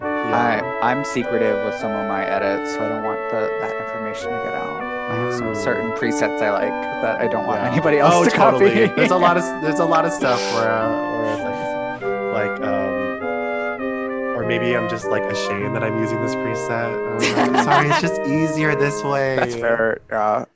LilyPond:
<<
  \new Staff \with { instrumentName = "trumpet" } { \time 4/4 \tempo 4 = 100 d''4 e''4 g''2 | fis''4 e''2 fis''4 | d''4 e''4 fis''4 g''4 | a''2 g''4 a''4~ |
a''4 g''4 a''4 g''4 | f''4 dis''4 f''4 dis''8 d''8 | dis''4 d''4 c''2~ | c''4 d''4 dis''4 c''4 | }
  \new Staff \with { instrumentName = "horn" } { \time 4/4 a'2 d''4 e''4~ | e''16 d'16 d''8 cis''2. | b'4 a'2 b'8 cis''8 | d''2. e''4 |
d''4 b'4 d''2 | b'4 c''4 d''4 c''4~ | c''4 b'4 g'2 | gis'2 ais'4. gis'8 | }
  \new Staff \with { instrumentName = "trombone" } { \time 4/4 fis'4 e'4 b'4 a'4~ | a'2. fis'4~ | fis'4 e'4 d'2~ | d'8 e'8 fis'4 g'2 |
fis'4 d'4 f'4 d'4 | g'2 gis'4 g'4 | gis'8 f'8 d'8 dis'16 f'16 dis'2~ | dis'4 f'4 dis'2 | }
  \new Staff \with { instrumentName = "tuba" } { \time 4/4 d'4 cis'4 b4 cis'4 | d'4 a2 ais4 | b4 cis'4 d'4 b4 | fis4 gis8 a8 b4 c'4 |
d'4 g4 d'4 b4 | g4 c'4 b4 c'4 | f4 g4 c4 c'8 ais8 | gis4 g8 f8 g8 dis8 gis4 | }
>>